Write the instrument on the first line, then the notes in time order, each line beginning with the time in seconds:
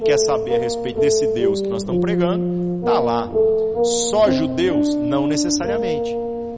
tuba
0.00 A3
0.47 A#3
0.95 A3
1.38 G3
1.89 F3
2.82 A#3
3.32 A3
3.74 A#3
4.25 C4
4.67 D4
5.63 A#3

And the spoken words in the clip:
quer saber a respeito desse Deus que nós estamos pregando, está lá. Só judeus? Não necessariamente.